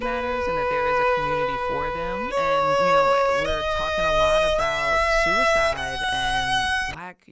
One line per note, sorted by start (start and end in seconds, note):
0.01 2.31 B4
2.31 3.45 C#5
3.45 4.59 D#5
4.59 5.74 E5
5.76 6.92 F#5